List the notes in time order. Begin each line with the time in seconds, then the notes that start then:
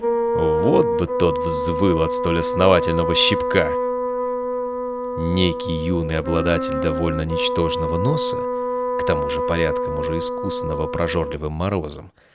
0.00 A#3
1.05 B3
6.22 C4
7.26 B3